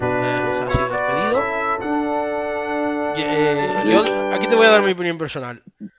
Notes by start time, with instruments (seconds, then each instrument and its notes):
0.00 tuba B2, trombone D4, horn F#4, trumpet B4
0.43 tuba B3
0.67 trombone E4, trumpet C#5
0.89 trombone F#4, horn B4, trumpet D5
1.33 tuba C#4, trombone E4, horn A4, trumpet E5
1.79 trombone D4, tuba D4, trumpet F#5
3.58 tuba F#3, trumpet A5
4.01 tuba G3, horn B4, trumpet G5